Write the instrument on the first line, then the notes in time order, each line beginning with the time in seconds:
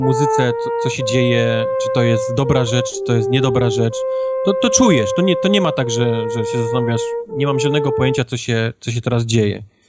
horn
0.00 A4
0.47 A#4
0.98 C5
2.42 A#4
2.65 C5
2.92 G4
3.88 C5
5.80 A#4
7.28 A4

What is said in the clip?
muzyce, co, co się dzieje, czy to jest dobra rzecz, czy to jest niedobra rzecz. To, to czujesz, to nie, to nie ma tak, że, że się zastanawiasz, nie mam zielonego pojęcia, co się, co się teraz dzieje.